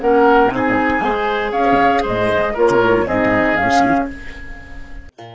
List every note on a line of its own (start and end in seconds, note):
0.00 0.51 A#3
0.00 0.50 C#4
0.00 0.53 A#4
0.00 0.51 F#5
0.50 1.01 C4
0.50 1.01 D#4
0.50 1.04 G#4
0.50 1.52 G#5
1.01 1.52 G#3
1.01 2.55 G#4
1.01 1.51 C5
1.51 2.03 C#4
1.51 2.02 C#5
1.51 2.03 F5
2.02 2.54 G#3
2.02 2.53 C5
2.02 2.57 D#5
2.53 3.06 A#3
2.53 3.06 F4
2.53 3.04 A#4
2.53 3.07 C#5
3.06 3.56 C4
3.06 3.56 D#4
3.06 4.09 G#4
3.06 3.56 D#5
3.56 4.07 C#4
3.56 4.09 C#4
3.56 4.07 F5